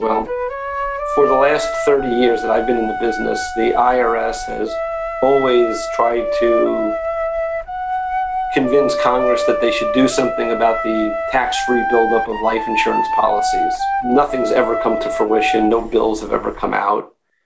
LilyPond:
\new Staff \with { instrumentName = "flute" } { \time 4/4 \tempo 4 = 122 a'8 b'8 cis''4 d''4 e''4 | fis''1~ | fis''4. e''2~ e''8~ | e''8 d''4 e''2 fis''8~ |
fis''4. d''2~ d''8~ | d''8 e''2~ e''8 fis''8 g''8~ | g''4 ais''16 b''16 a''4. fis''4 | g''8 fis''8 e''2 fis''4 | }